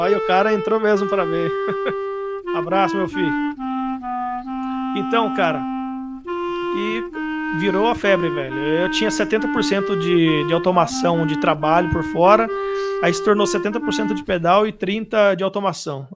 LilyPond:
\new Staff \with { instrumentName = "clarinet" } { \time 4/4 \tempo 4 = 135 a'2 g'2~ | g'4. f'8 e'4 d'4 | c'4 b4 c'2~ | c'2 f'2 |
dis'2 f'4 dis'4~ | dis'4 d'4 g'4 f'4 | ais8 c'8 d'4 dis'4. f'8 | g'2 f'8. dis'16 d'4 | }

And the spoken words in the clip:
Aí o cara entrou mesmo para ver. Abraço, meu filho. Então, cara. E virou a febre, velho. Eu tinha 70% de, de automação de trabalho por fora, aí se tornou 70% de pedal e 30% de automação.